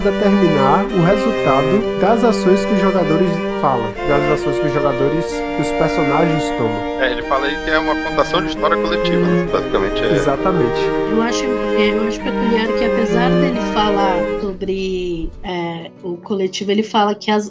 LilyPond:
<<
  \new Staff \with { instrumentName = "violin" } { \time 4/4 \tempo 4 = 133 d''2 dis''2 | d''1~ | d''8. f''4 d''2 f''16~ | f''1 |
g''2. c''4~ | c''8 cis''8 dis''2 ais'4~ | ais'4 c''2 ais'4 | c''4 d''4 dis''4 c''4 | }
  \new Staff \with { instrumentName = "violin" } { \time 4/4 b'2 c''2 | b'2.~ b'8. ais'16~ | ais'8. c''4 ais'2~ ais'16~ | ais'1~ |
ais'2. gis'4~ | gis'4. g'8 gis'4 g'4~ | g'4 gis'2 ais'4 | gis'2 ais'4. gis'8 | }
  \new Staff \with { instrumentName = "viola" } { \time 4/4 g'1~ | g'1~ | g'8. f'2. d'16~ | d'1 |
dis'1 | f'4 dis'2.~ | dis'1~ | dis'4 f'4 dis'2 | }
  \new Staff \with { instrumentName = "cello" } { \time 4/4 g2 c'4 c4 | g1~ | g8. a4 ais2~ ais16~ | ais1 |
dis'2 dis4 gis4 | f4 c8 ais,8 c8 cis8 dis4~ | dis4 gis2 g4 | gis8 g8 f4 g8 dis8 gis4 | }
>>